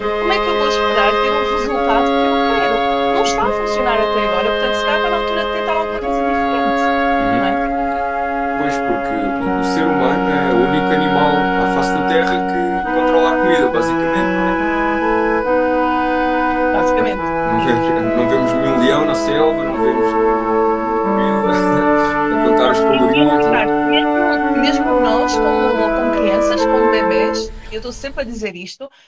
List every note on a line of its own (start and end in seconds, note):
0.00 1.69 G#3
0.00 7.71 G#4
0.00 1.68 C5
0.00 1.69 D#5
1.68 2.58 C#4
1.68 3.39 C#5
1.68 3.44 F5
2.58 3.41 C#3
3.41 5.98 G#3
3.41 6.01 C5
3.41 6.00 D#5
6.00 8.56 C#4
6.00 7.70 C#5
6.00 9.43 F5
7.70 12.83 C#4
7.70 9.39 G#4
8.56 9.42 C#3
9.39 12.84 F#3
9.39 12.82 A#4
9.39 13.70 F#5
12.83 13.69 B3
12.83 13.69 D#4
12.83 19.72 B4
13.70 14.13 E3
13.70 15.42 E4
13.70 15.41 G#5
14.13 14.56 F#3
14.57 14.99 G#3
14.99 15.42 A3
15.43 17.15 B3
15.43 17.15 D#4
15.43 17.14 F#5
17.16 18.01 E3
17.16 21.43 E4
17.16 18.01 G#5
18.01 19.72 G#3
18.01 19.71 E5
19.71 21.01 A3
19.71 24.85 A4
19.71 21.42 C#5
21.03 21.43 G3
21.42 21.84 F#3
21.42 22.70 D4
21.42 22.27 D5
21.84 22.27 D3
22.29 23.13 A3
22.29 23.14 E5
22.70 23.13 C#4
23.13 23.98 D3
23.13 25.71 D4
23.13 25.71 F#5
24.01 24.40 D4
24.40 24.83 C#4
24.85 25.30 B3
24.85 26.56 B4
25.30 25.73 A3
25.71 26.58 G#3
25.71 27.43 E4
25.71 26.15 E5
26.15 26.56 D5
26.56 27.44 A3
26.56 27.43 A4
26.56 27.42 C5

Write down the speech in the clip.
como é que eu vou esperar ter um resultado que eu quero? Não está a funcionar até agora, portanto, se calhar está na altura de tentar alguma coisa diferente. Uhum. Não é? Pois, porque o, o, ser humano é o único animal à face da Terra que controla a comida, basicamente, não é? Basicamente. Não vemos, não vemos nenhum leão na selva, não vemos nenhum, nenhum gorila a contar as calorias. Né? Mesmo, mesmo nós, como, como crianças, como bebés, eu estou sempre a dizer isto,